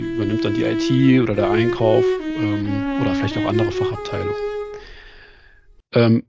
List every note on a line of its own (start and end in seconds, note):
0.00 1.30 E4
1.34 1.77 F4
1.78 2.19 F#4
2.19 2.63 D#4
2.66 3.30 C#4
3.30 3.50 D#4
3.50 3.70 F4
3.70 3.92 F#4
3.93 4.80 G#4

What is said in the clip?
übernimmt dann die IT oder der Einkauf ähm, oder vielleicht auch andere Fachabteilungen. Ähm,